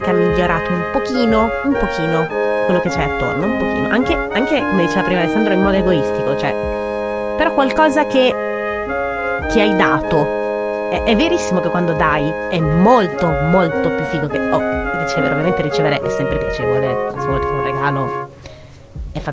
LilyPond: <<
  \new Staff \with { instrumentName = "trumpet" } { \time 4/4 \tempo 4 = 105 dis''2 f''4 g''4 | gis''4 f''4 dis''4 f''8 fis''8 | gis''4 g''4 gis''2~ | gis''2~ gis''8 dis''4 f''8~ |
f''8 g''4 gis''2~ gis''8~ | gis''2 dis''4 f''4 | fis''4 gis''8 fis''8 f''4 fis''8 f''8 | dis''2 cis''2 | }
  \new Staff \with { instrumentName = "horn" } { \time 4/4 c''2 cis''2 | c''4 gis'2. | ais'2 c''2~ | c''2.~ c''8 cis''8 |
c''8 ais'4 c''2~ c''8~ | c''2. cis''4~ | cis''4 dis''4 cis''2~ | cis''4 c''4 gis'2 | }
  \new Staff \with { instrumentName = "trombone" } { \time 4/4 gis'2. ais'4 | dis'4 cis'4 gis4 cis'8 dis'8 | f'4 dis'2.~ | dis'2~ dis'8 gis'4.~ |
gis'8 dis'2.~ dis'8~ | dis'2 gis'2 | ais'4 gis'2 fis'8 gis'8 | ais'4 gis'8 fis'8 f'2 | }
  \new Staff \with { instrumentName = "tuba" } { \time 4/4 gis2 cis'4 ais4 | gis4 cis'4 c'4 cis'4 | d'4 dis'4 gis2~ | gis2.~ gis8 cis'8~ |
cis'8 dis'4 gis2~ gis8~ | gis2. cis'4 | c'8 ais8 c'4 cis'8 c'8 ais8 gis8 | fis4 gis4 cis2 | }
>>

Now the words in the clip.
che ha migliorato un pochino, un pochino quello che c'è attorno, un pochino, anche, anche come diceva prima Alessandro in modo egoistico, cioè però qualcosa che, che hai dato. È, è verissimo che quando dai è molto molto più figo che oh, ricevere, ovviamente ricevere è sempre piacevole, se ti fa un regalo e fa